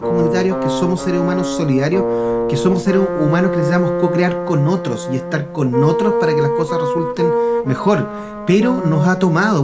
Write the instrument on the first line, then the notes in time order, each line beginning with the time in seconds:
bassoon
0.01 A#2
0.48 C3
0.95 C#3
1.90 A#2
2.84 F3
5.71 A#3
6.66 B3
7.16 A#3
7.63 G#3
8.58 F#3